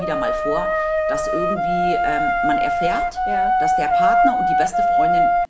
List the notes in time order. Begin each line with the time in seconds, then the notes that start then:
0.00 D#5
1.55 F5
3.13 F#5
3.90 F5
4.29 F#5
4.71 F5